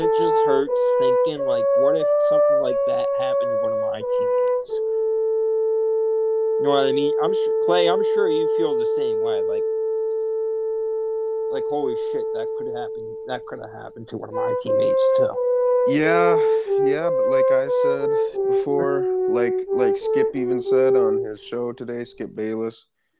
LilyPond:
\new Staff \with { instrumentName = "horn" } { \time 4/4 \tempo 4 = 90 a'4 b'4 cis''4 d''4 | cis''2 b'4 a'4~ | a'1~ | a'1~ |
a'1~ | a'4. b'8 c''4 b'4 | a'4 g'8 c''4 b'8 a'8 g'8 | fis'4. g'8 a'8 fis'8 g'4 | }